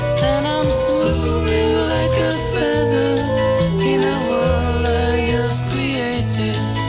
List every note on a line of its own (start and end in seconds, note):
0.00 0.46 D5
0.47 1.17 C5
1.21 1.42 A#4
1.42 1.88 A4
1.88 2.34 C5
2.35 3.25 A#4
3.25 3.69 C5
3.69 4.15 G4
4.16 4.63 C5
4.66 5.58 A#4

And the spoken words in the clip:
And I'm soaring like a feather in a world I just created